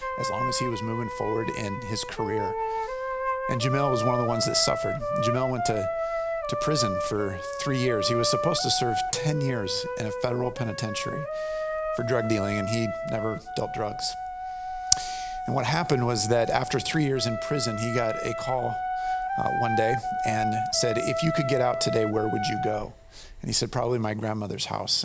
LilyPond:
\new Staff \with { instrumentName = "flute" } { \time 4/4 \tempo 4 = 84 c''4 b'2 a'4 | c''4 d''4 e''4 d''8 e''16 f''16 | e''4 d''4 cis''4 d''4 | fis''8. b'2 cis''4 dis''16~ |
dis''8. e''2 fis''4~ fis''16~ | fis''1 | e''2 fis''4 g''4 | fis''4 e''2 fis''4 | }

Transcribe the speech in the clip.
as long as he was moving forward in his career. And Jamel was one of the ones that suffered. Jamel went to, to prison for three years. He was supposed to serve 10 years in a federal penitentiary for drug dealing, and he never dealt drugs. And what happened was that after three years in prison, he got a call uh, one day and said, If you could get out today, where would you go? And he said, Probably my grandmother's house.